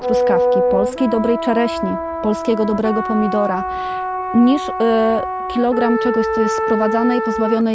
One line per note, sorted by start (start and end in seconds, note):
0.00 0.94 B3
0.94 2.83 E4
2.83 5.68 F#4
5.71 7.61 A4